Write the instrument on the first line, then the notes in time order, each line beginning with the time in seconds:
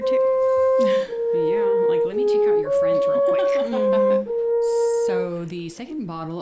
horn
0.00 C5
1.08 A#4
2.12 G#4
2.64 C#5
3.70 C5
4.26 A#4